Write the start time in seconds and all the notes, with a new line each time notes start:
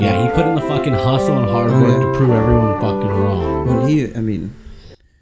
0.00 A3 C4 A4 F5
0.30 B3 D4
0.55 C4 E4 G4 E5
0.71 F4
0.85 G4 C5
1.14 G3 D5
1.42 F4 B4
1.68 C3 E4 G4 C5
2.23 F#3 D4 A4 D5
2.80 G3 G4 B4
3.12 A3
3.38 C4 E4 A4
3.64 A3 C4 B4
3.81 C5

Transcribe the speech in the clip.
Yeah, he put in the fucking hustle and hard Oh, work yeah. to prove everyone fucking wrong. When he, I mean,